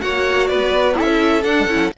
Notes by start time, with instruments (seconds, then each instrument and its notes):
0.00 cello A#3, viola F#4, violin C#5 F#5
0.47 cello B3, violin B4 D5
0.94 viola E4, violin A4 E5
1.00 cello C#4
1.43 viola D4, cello D4, violin F#5
1.67 cello C#4, viola E4